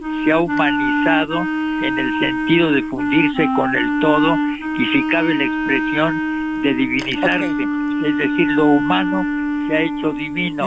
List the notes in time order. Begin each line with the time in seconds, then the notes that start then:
0.00 D#4
0.45 D4
1.27 D#4
2.94 D4
3.33 C4
3.73 D4
4.58 D#4
7.11 D4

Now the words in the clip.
se ha humanizado en el sentido de fundirse con el todo y si cabe la expresión de divinizarse, es decir, lo humano se ha hecho divino.